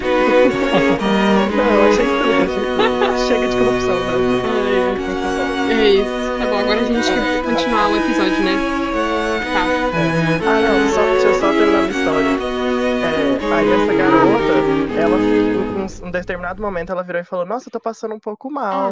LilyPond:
<<
  \new Staff \with { instrumentName = "violin" } { \time 4/4 \tempo 4 = 121 b'4 cis''4 dis''8. cis''16 b'4 | cis''4 dis''2.~ | dis''2 fis''2 | dis''2 fis''4 gis''4~ |
gis''2 fis''2 | gis''4 fis''4 cis''4 e''4 | fis''8 e''8 dis''2 cis''8 b'8 | ais'2 gis'2 | }
  \new Staff \with { instrumentName = "violin" } { \time 4/4 fis'4. gis'8 ais'4 gis'4~ | gis'8 fis'2.~ fis'8~ | fis'1~ | fis'2 b'2~ |
b'4 cis''2 b'4~ | b'4 a'2 gis'4 | fis'2. gis'4~ | gis'4 g'4 dis'2 | }
  \new Staff \with { instrumentName = "viola" } { \time 4/4 dis'4 cis'4 ais4 dis'4 | cis'4 b2.~ | b2 cis'2 | b2 fis'8 dis'8 e'4~ |
e'2. dis'4 | e'8 dis'8 cis'4 fis'4 e'4 | cis'4 b4. cis'8 dis'4 | e'4 dis'8 cis'8 b2 | }
  \new Staff \with { instrumentName = "cello" } { \time 4/4 b4 ais4 g4 gis4 | ais4 b2 b,4~ | b,4 b4 ais2 | b2 dis'8 b8 e'4 |
dis'4 cis'4 a4 b4 | e4 a8 gis8 a8 b8 cis'4 | ais4 b2 gis4 | cis4 dis4 gis,2 | }
>>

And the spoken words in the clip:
Não, eu achei tudo, achei tudo. Chega de corrupção no Brasil. Ai, ai. Muito bom. É isso. Tá bom, agora a gente É, vai tá continuar o episódio, né? Tá. É. Ah, não, só, deixa eu só terminar minha história. É, aí Hum. essa Ah, garota, ela, em um, determinado momento, ela virou e falou: Nossa, eu tô passando um pouco mal.